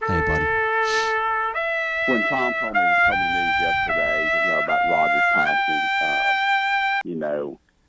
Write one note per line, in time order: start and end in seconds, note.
0.01 1.54 A4
1.54 2.71 E5
2.74 3.11 F5
3.11 3.89 G5
3.89 4.66 E5
4.68 5.45 F5
5.45 7.01 G5